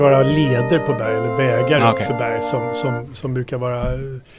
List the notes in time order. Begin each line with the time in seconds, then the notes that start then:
0.00 G3 D#4 A#4 D#5
0.53 D4
1.00 A3 C4 C5 F5
2.02 A#3 D4 A#4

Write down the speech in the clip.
vara leder på berg eller vägar Ah, upp okej. för berg som, som, som brukar vara...